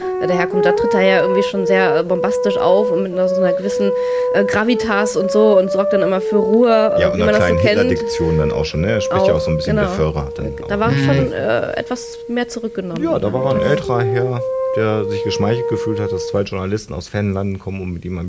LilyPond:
\new Staff \with { instrumentName = "horn" } { \time 4/4 \tempo 4 = 117 fis'4 gis'8 ais'8 b'4 ais'4 | b'2 cis''4 b'4~ | b'4 a'8 b'8 cis''4 d''4 | a'4 d''4 c''4 ais'4~ |
ais'4 c''2 ais'4~ | ais'1~ | ais'2 c''4 g'4 | c''4 ais'2. | }